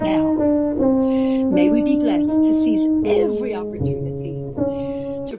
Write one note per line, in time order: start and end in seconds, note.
0.00 0.38 D#4
0.38 0.76 D4
0.78 1.51 C4
1.51 2.27 D4
2.27 3.02 D#4
3.02 3.78 G#3
3.80 4.56 C#3
4.57 5.31 C#4